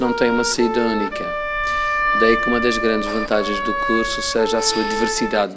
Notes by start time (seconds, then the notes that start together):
0.00 A#4
0.57 A4
1.10 D5
3.30 C#5
4.36 A4